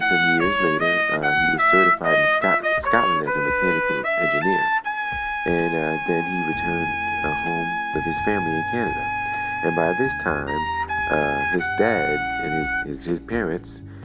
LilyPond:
\new Staff \with { instrumentName = "trumpet" } { \time 4/4 \tempo 4 = 149 fis''4 cis''4 dis''4 fis''4 | e''4 dis''4 e''8 dis''8 cis''4 | b'2 e''4 a''4 | gis''1~ |
gis''1~ | gis''1~ | gis''2 ais''4 gis''4~ | gis''8. fis''2.~ fis''16 | }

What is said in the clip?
some years later, uh, he was certified in Scot- Scotland as a mechanical engineer. And uh, then he returned uh, home with his family in Canada. And by this time, uh, his dad and his, his, his parents